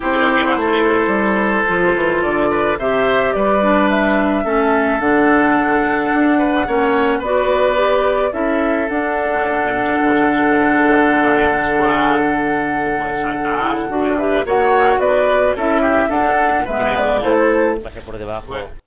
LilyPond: <<
  \new Staff \with { instrumentName = "flute" } { \time 4/4 \tempo 4 = 108 c''1 | d''4 e''4 d''4 e''4~ | e''4 fis''2.~ | fis''4 d''2 e''4 |
fis''1~ | fis''1~ | fis''4. e''8 fis''4 d''4 | e''4 fis''4 e''8 d''8 c''4 | }
  \new Staff \with { instrumentName = "oboe" } { \time 4/4 g'4 a'2.~ | a'8 b'8 c''4 b'2 | a'2.~ a'8 b'8 | cis''4 b'2 a'4~ |
a'1~ | a'1~ | a'4. b'8 cis''4 b'4 | a'8 g'8 a'4 b'4 a'4 | }
  \new Staff \with { instrumentName = "clarinet" } { \time 4/4 e'2. f'4~ | f'4 g'4. d'4. | cis'4 d'2. | cis'4 fis'4 g'4 e'4 |
d'1~ | d'1~ | d'8 e'8 fis'8 g'8 fis'2 | e'4 d'4 b4 e'4 | }
  \new Staff \with { instrumentName = "bassoon" } { \time 4/4 c'4 a4 g4 f8 e8 | d4 c4 g2 | a4 d2 d'4 | ais4 b2 cis'4 |
d'2 d2~ | d1~ | d4 d'4 ais4 b4 | cis'4 d'4 gis4 a4 | }
>>